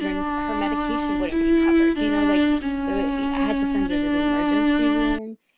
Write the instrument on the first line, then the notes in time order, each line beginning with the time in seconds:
viola
0.00 D4
1.31 E4
1.95 D4
2.61 C#4
3.89 D4